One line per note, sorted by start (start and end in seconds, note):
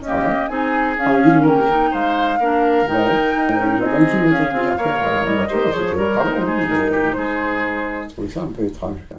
0.00 0.48 A#3
0.00 0.48 C#4
0.00 0.50 G4
0.00 0.47 D#5
0.47 0.96 C4
0.47 0.96 D#4
0.47 1.42 G#4
0.47 0.95 G#5
0.96 1.42 C#4
0.96 1.67 C#4
0.96 1.46 F5
1.42 1.90 A#3
1.42 1.89 A#4
1.42 1.93 G5
1.67 2.39 D#4
1.91 2.38 G#3
1.91 2.39 C5
1.91 2.87 F5
2.38 2.86 A#3
2.38 2.86 D4
2.38 3.82 A#4
2.86 3.33 D#3
2.86 4.29 D#4
2.86 3.80 G5
3.35 3.58 D#4
3.58 3.78 C#4
3.78 4.26 C4
3.78 4.77 G#4
3.78 4.28 D#5
4.29 4.52 C#4
4.29 5.25 F5
4.52 4.76 C4
4.52 4.78 F4
4.77 5.01 A#3
4.77 5.50 A#4
4.77 5.47 C#5
5.01 5.25 G#3
5.25 5.49 G3
5.25 5.72 D#5
5.47 5.73 D#3
5.47 5.71 G4
5.47 5.95 C5
5.71 5.97 F3
5.71 5.95 G#4
5.71 6.18 C#5
5.95 6.20 G3
5.95 6.19 A#4
5.95 6.45 A#4
6.18 6.67 G#3
6.18 8.12 D#4
6.18 6.66 C5
6.46 6.91 G#4
6.67 7.14 D#3
6.67 7.12 A#4
6.91 7.15 G4
7.12 8.12 G#3
7.12 8.12 G#4
7.12 8.07 C5